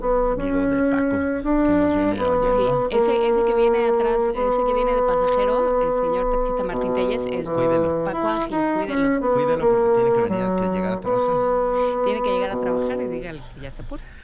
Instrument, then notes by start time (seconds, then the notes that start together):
bassoon
0.00 B3
0.36 C#4
1.43 D4
2.17 B3
2.91 A#3
4.34 B3
6.69 B2
7.44 E3
8.11 E4
8.51 D#4
8.87 C#4
9.20 B3
9.60 A#3
10.28 F#3
11.03 B3
12.48 B2